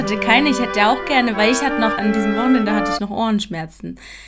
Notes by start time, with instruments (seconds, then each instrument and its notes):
0.00 bassoon G3, clarinet G4, oboe B4, flute D5
0.67 bassoon G4
0.97 bassoon F4
1.31 bassoon E4, clarinet A#4, oboe C#5, flute G5
1.65 bassoon D4, oboe D5
1.99 bassoon C#4, clarinet A4, oboe E5
2.64 bassoon D4, oboe D5, flute F5